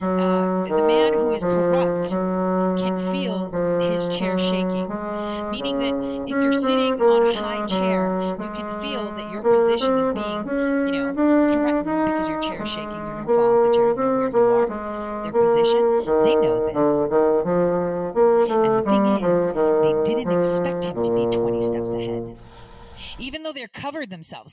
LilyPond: \new Staff \with { instrumentName = "bassoon" } { \time 4/4 \tempo 4 = 86 fis4 dis4 f4 fis4~ | fis4 f4 fis4 gis4 | cis4 cis'8 c'8 ais8 gis8 fis4 | gis4. ais8 c'8 gis8 cis'4 |
d'4 dis'4 gis4 ais4 | c'8 ais8 gis4 ais4 dis4 | d8 dis8 f4 ais8 a8 g8 f8 | dis4 f4 ais,2 | }